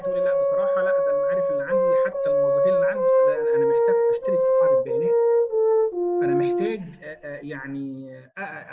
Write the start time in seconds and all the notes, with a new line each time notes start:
0.00 C#5
1.68 C5
2.11 C#5
2.94 C5
3.34 A#4
4.22 C5
4.87 A#4
5.50 A4
5.91 F4